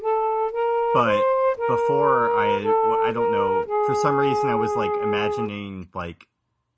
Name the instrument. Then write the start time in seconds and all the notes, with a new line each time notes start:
saxophone
0.00 A4
0.51 A#4
1.04 C5
1.57 A#4
2.61 A4
3.13 A#4
3.65 G#4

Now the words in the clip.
but before I, I don't know. For some reason, I was like imagining like,